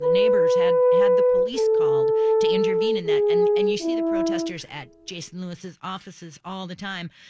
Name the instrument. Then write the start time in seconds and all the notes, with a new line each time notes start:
horn
0.00 B4
1.54 A4
3.04 G#4
3.79 E4